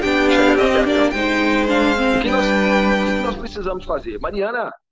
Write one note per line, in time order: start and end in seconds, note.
0.00 0.58 B3
0.00 0.59 D4
0.00 1.11 G4
0.00 0.28 G5
0.28 0.56 F5
0.58 0.83 C4
0.58 0.85 C4
0.58 0.85 D#5
0.83 1.11 A#3
0.83 1.12 D4
0.83 1.10 D5
1.10 2.22 G#3
1.10 1.68 D#4
1.10 2.25 C5
1.10 1.66 G5
1.68 1.95 D4
1.68 2.24 F5
1.95 2.22 C4
2.22 3.33 G3
2.22 3.34 D4
2.22 3.36 B4
2.22 3.38 G5